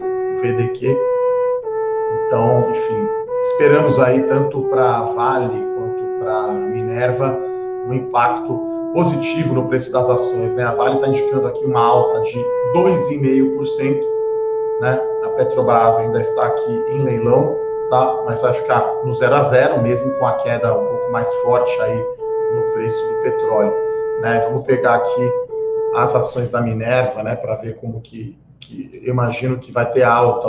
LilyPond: \new Staff \with { instrumentName = "horn" } { \time 4/4 \tempo 4 = 73 fis'4 b'4 a'2 | b'4 a'8 g'8 fis'2~ | fis'2 e'2 | fis'4 gis'4 a'4 b'4 |
a'1~ | a'1 | cis''4 b'2 a'4~ | a'2 b'4 a'4 | }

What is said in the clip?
o VDQ. Então, enfim, esperamos aí, tanto para Vale quanto para Minerva, um impacto positivo no preço das ações. Né? A Vale está indicando aqui uma alta de 2,5%. Né? A Petrobras ainda está aqui em leilão, tá? mas vai ficar no zero a zero, mesmo com a queda um pouco mais forte aí no preço do petróleo. Né? Vamos pegar aqui as ações da Minerva, né, para ver como que, que imagino que vai ter alta